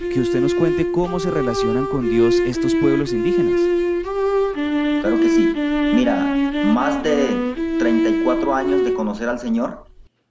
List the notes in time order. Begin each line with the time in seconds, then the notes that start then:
0.00 F4
1.05 G4
2.01 F4
2.54 E4
3.05 F4
4.04 G4
4.54 D4
5.04 E4
5.54 D4
6.02 C#4
6.52 D4
6.77 C#4
7.04 B3
7.56 E4
8.57 F#4